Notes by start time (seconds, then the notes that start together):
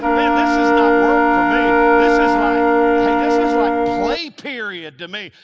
0.00 A#3 D4 A#4 F5